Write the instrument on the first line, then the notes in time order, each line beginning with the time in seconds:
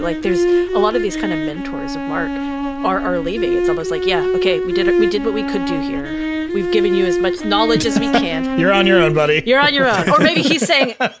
viola
0.00 D#4
0.23 F4
0.67 F#4
0.91 F4
1.08 D#4
1.55 C#4
3.35 F4
3.81 F#4
4.69 F4
5.14 C#4
6.04 D#4
6.48 F4
7.39 D#4
7.83 C#4
8.29 C4
8.73 F4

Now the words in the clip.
Like there's a lot of these kind of mentors of Mark are are leaving. It's almost like, yeah, okay, we did we did what we could do here. We've given you as much knowledge as we can. You're on your own, buddy. You're on your own. Or maybe he's saying,